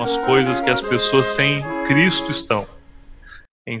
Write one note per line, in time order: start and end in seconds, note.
0.00 0.21 A#3
0.00 0.20 C#4
0.00 0.42 A#4
0.00 0.40 F#5
0.21 0.42 C4
0.21 0.42 D#4
0.40 0.81 C#4
0.40 0.63 F4
0.40 0.61 G#4
0.40 0.81 F5
0.61 0.80 F#4
0.61 0.82 A#4
0.80 1.62 G#3
0.80 1.61 G#4
0.80 1.60 C5
0.80 1.62 D#5
1.60 2.44 C#3
1.60 2.45 E4
1.60 2.41 G#4
1.60 2.43 C#5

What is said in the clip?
as coisas que as pessoas sem Cristo estão, em